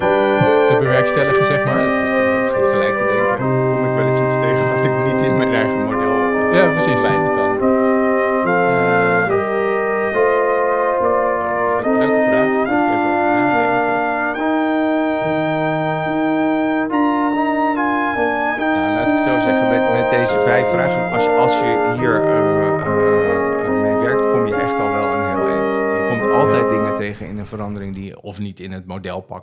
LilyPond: <<
  \new Staff \with { instrumentName = "trumpet" } { \time 4/4 \tempo 4 = 71 g''4 d''4 dis''4 d''4 | c''2. d''4~ | d''4 dis''4 f''4 dis''4~ | dis''4 d''4 dis''4 f''4~ |
f''4 g''2. | ais''4 gis''4 g''2 | f''2 dis''2~ | dis''4 f''4 dis''2 | }
  \new Staff \with { instrumentName = "horn" } { \time 4/4 b'8 c''8 d''4. c''4 b'8 | g'2. gis'4 | g'2 a'4 ais'4 | c''4. ais'8 a'8 g'8 f'4 |
ais'1~ | ais'2. c''4~ | c''4 ais'8 gis'8 g'4 gis'4~ | gis'2 ais'4 gis'4 | }
  \new Staff \with { instrumentName = "trombone" } { \time 4/4 d'4 g'2~ g'8. f'16 | dis'2. f'8 dis'8 | d'4 c'2 g'4 | f'2 dis'4 d'4~ |
d'4 dis'2. | f'8 dis'8 f'8 d'8 dis'2~ | dis'4 d'4 dis'4 c'8 cis'8 | dis'8 c'8 cis'2 c'4 | }
  \new Staff \with { instrumentName = "tuba" } { \time 4/4 g8 a8 b8 g8 c'4 g4 | c2 c'2 | b4 c'4 f4 g4 | a4 ais4 c'4 d'4 |
ais4 dis'4 dis4 dis'4 | d'4. ais8 dis'8 d'8 c'8 ais8 | gis8 f8 ais4 dis4 gis8 ais8 | c'8 gis8 cis'4 g4 gis4 | }
>>